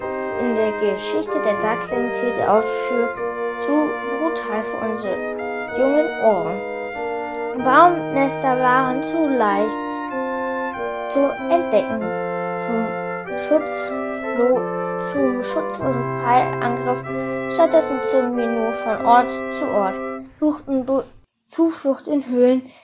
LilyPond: <<
  \new Staff \with { instrumentName = "trumpet" } { \time 4/4 \tempo 4 = 95 c''2 d''4 dis''4 | f''4 d''2. | dis''8 f''8 fis''4 f''2 | g''2. ais''4 |
a''4 g''2 f''4~ | f''4 g''8 f''8 e''4 d''4~ | d''4 c''2 e''4 | fis''4 g''4 e''2 | }
  \new Staff \with { instrumentName = "horn" } { \time 4/4 g'4 gis'2 ais'4 | c''4 ais'2. | gis'4 ais'4 b'4 ais'4~ | ais'1 |
c''4 d''4 c''2~ | c''4 d''4. c''4. | b'4 g'2 c''4~ | c''4 d''4 c''2 | }
  \new Staff \with { instrumentName = "trombone" } { \time 4/4 dis'2 f'4 ais4 | f'1 | dis'2. d'4 | dis'2. f'4~ |
f'2 e'4 a'4~ | a'4 g'4. a'16 ais'16 a'4 | g'8 f'8 e'2 g'4 | a'4 g'2. | }
  \new Staff \with { instrumentName = "tuba" } { \time 4/4 c'8 ais8 gis4 g8 f8 g4 | a4 ais2. | b4 ais4 gis4 ais4 | dis2 dis'4 d'4 |
c'4 ais4 c'4 f4~ | f4 b4 c'4 f4 | g4 c2 c'4 | b8 a8 b4 c'2 | }
>>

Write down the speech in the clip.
in der Geschichte der Ducklings hielt er auf für zu brutal für unsere jungen Ohren. Baumnester waren zu leicht zu entdecken. Zum Schutz, zum schutzlosen Pfeilangriff stattdessen zogen wir nur von Ort zu Ort, suchten Zuflucht in Höhlen,